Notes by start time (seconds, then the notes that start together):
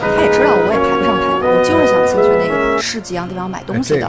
0.00 G#3 D#4 G#4 B4
0.70 A#3 C#4 F#4 C#5
1.40 B3 D#5
2.13 G#3 G#4 E5
2.48 C#4 A#4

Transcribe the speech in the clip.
他也知道我也排不上排呢，我就是想进去那个市集一样地方买东西的。